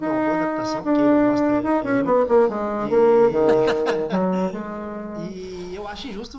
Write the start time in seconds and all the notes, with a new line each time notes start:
0.00 D#4
0.84 D4
1.63 D#4
1.83 C#4
2.04 B3
2.28 A#3
2.49 G#3
2.89 A#3
3.30 D#3
4.11 F#3
4.52 G#3